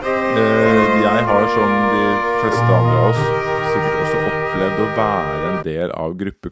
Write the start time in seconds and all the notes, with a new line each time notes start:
0.00 C4 G4 C5 D#5
0.63 A3 F4
1.26 A#3 A#4 D5
2.54 A#2
2.84 D#5
3.14 D#3 G4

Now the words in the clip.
eh, jeg har, som de fleste andre av oss, sikkert også opplevd å være en del av grupper.